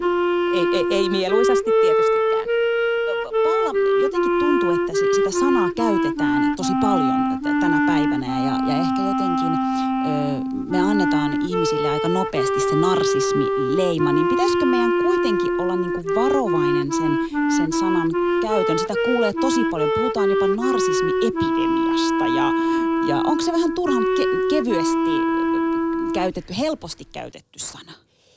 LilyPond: \new Staff \with { instrumentName = "clarinet" } { \time 4/4 \tempo 4 = 73 f'4. g'8 a'4 ais'4 | a'8 g'8 f'4 g'8 f'8 e'8 d'8 | c'4 d'4 c'2~ | c'4 d'4 a'4 g'4~ |
g'4 f'2~ f'8 g'8 | f'8 e'8 d'8 e'8 f'8 a'8 ais'8 e'8 | a'8 g'8 fis'4 e'2~ | e'4 fis'4 e'2 | }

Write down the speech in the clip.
Ei, ei, ei mieluisasti tietystikään. Paula, jotenkin tuntuu, että sitä sanaa käytetään tosi paljon tänä päivänä ja, ja ehkä jotenkin ö, me annetaan ihmisille aika nopeasti se narsismi-leima, niin pitäisikö meidän kuitenkin olla niin kuin varovainen sen, sen sanan käytön. Sitä kuulee tosi paljon. Puhutaan jopa narsismiepidemiasta ja, ja onko se vähän turhan ke- kevyesti käytetty, helposti käytetty sana?